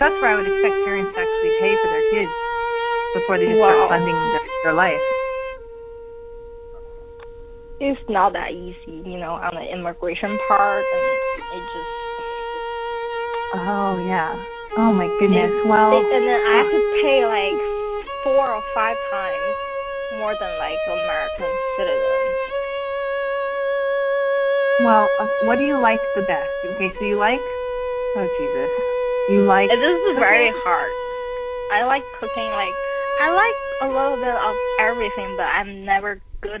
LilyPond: \new Staff \with { instrumentName = "violin" } { \time 4/4 \tempo 4 = 54 g'4 a'4 ais'4 a'8 ais'8 | c''4 ais'2.~ | ais'4~ ais'16 c''4 ais'4.~ ais'16~ | ais'4~ ais'16 gis'2~ gis'8.~ |
gis'16 cis''2 dis''4 c''8.~ | c''16 cis''2.~ cis''8.~ | cis''16 b'2.~ b'8.~ | b'4 cis''4. b'4. | }